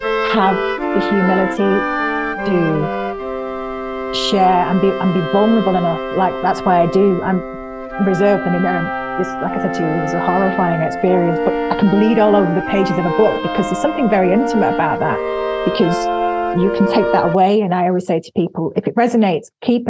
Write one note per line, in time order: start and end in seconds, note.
0.00 0.76 A3
0.00 0.40 A4
0.00 0.37 C5
0.00 0.79 E5
0.40 0.77 G4
0.40 0.80 B4
0.76 1.16 D4
0.76 1.17 F4
0.76 1.57 A4
0.76 1.58 F5
1.18 1.57 C4
1.18 1.59 E4
1.57 1.97 B3
1.57 2.38 D4
1.57 2.36 D5
1.57 2.77 G5
1.97 2.35 A3
2.35 3.14 G3
2.35 7.88 G4
2.35 2.73 C5
2.73 3.12 B4
2.79 3.13 F5
3.13 8.68 C4
3.13 7.89 C5
3.13 9.45 E5
7.88 11.03 C4
7.88 9.47 G4
8.68 9.47 C3
9.45 11.05 F3
9.45 11.06 A4
9.45 11.82 F5
11.03 11.84 A#3
11.03 11.82 D4
11.03 12.63 A#4
11.83 12.23 D#4
11.83 14.19 D#4
11.83 13.41 G5
12.24 12.63 D4
12.64 13.03 C4
12.64 14.22 C5
13.05 13.41 A#3
13.41 14.20 G#3
13.41 15.00 F5
14.19 15.78 A#3
14.19 14.98 D4
14.19 14.98 A#4
14.98 15.79 G4
14.98 16.56 C5
14.98 15.78 D#5
15.78 16.55 A3
15.78 17.35 F4
15.78 16.57 F5
16.55 17.34 A#3
16.55 17.35 A#4
16.62 17.35 D5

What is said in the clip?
have the humility to share and be and be vulnerable enough. Like that's why I do. I'm reserved, and you know, this, like I said to you, this is a horrifying experience. But I can bleed all over the pages of a book because there's something very intimate about that. Because you can take that away, and I always say to people, if it resonates, keep